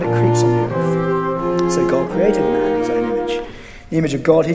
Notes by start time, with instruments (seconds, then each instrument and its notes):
0.00 double bass A#2, trombone D4, viola F4, flute A#4
0.68 double bass E3, trombone C4, viola G4, flute C5
1.39 double bass F3, viola F4, flute G#4
2.07 double bass G3, trombone A#3, viola D#4, flute G4
2.40 double bass G#3
2.76 double bass A#3, flute F4